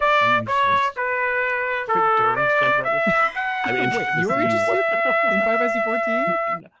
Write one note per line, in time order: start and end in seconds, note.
0.00 0.44 D5
0.47 0.94 C#5
0.96 1.88 B4
1.88 2.35 A4
2.35 2.82 D5
2.83 3.31 E5
3.34 4.28 F#5
4.28 6.60 E5